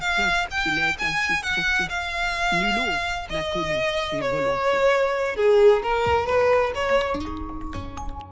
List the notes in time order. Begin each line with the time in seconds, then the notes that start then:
0.00 F5
0.50 G5
0.99 G#5
1.42 F#5
1.89 F5
3.29 D#5
4.21 C#5
5.36 G#4
5.82 A#4
6.26 B4
6.74 C#5